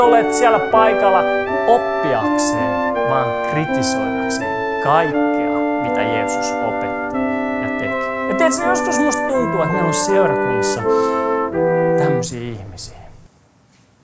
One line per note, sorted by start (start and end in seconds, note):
0.00 0.52 D4
0.00 0.70 F#4
0.00 0.73 A4
0.00 0.73 F#5
0.52 0.70 C#4
0.70 1.46 B3
0.70 2.16 G4
0.70 1.46 D5
0.70 1.46 G5
1.46 2.19 C#4
1.46 2.19 E5
1.46 2.92 A5
2.19 2.56 D4
2.19 3.65 F4
2.19 3.67 D5
2.58 2.93 C4
2.93 3.66 A#3
2.93 4.40 G5
3.65 4.38 C4
3.65 5.12 E4
3.65 4.03 C5
4.03 4.39 A#4
4.38 5.10 C#4
4.38 5.86 A4
4.38 5.13 A5
5.10 5.83 D4
5.10 7.86 D4
5.10 7.13 F5
5.84 7.12 B3
5.84 9.68 G4
7.12 8.58 C4
7.12 8.57 E5
7.89 8.59 C4
8.57 9.36 B3
8.57 9.32 D4
8.57 9.30 D5
9.32 9.71 E3
9.32 9.68 E4
9.32 10.06 C5
9.68 10.07 F#3
9.68 10.80 D4
9.68 10.05 A4
10.05 10.80 G3
10.05 10.78 G4
10.05 10.77 B4
10.77 11.51 A3
10.77 11.52 C4
10.77 12.26 E4
10.77 11.51 A4
11.51 12.24 E3
11.51 12.25 B3
11.51 12.25 G4